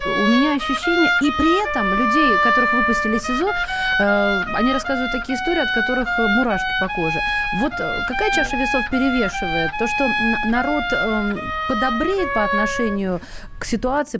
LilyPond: \new Staff \with { instrumentName = "oboe" } { \time 4/4 \tempo 4 = 148 cis''4. dis''8 f''4 dis''4 | d''1 | dis''8 f''8 fis''4 f''4 dis''4 | f''4 fis''2 f''4 |
fis''4 gis''2 f''4 | g''4 gis''4 f''4 g''4 | gis''2 f''2 | dis''2 cis''2 | }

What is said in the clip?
у меня ощущение, и при этом людей, которых выпустили из СИЗО, а, они рассказывают такие истории, от которых мурашки по коже. Вот какая чаша весов перевешивает? То, что народ а, подобреет по отношению отношению к ситуации,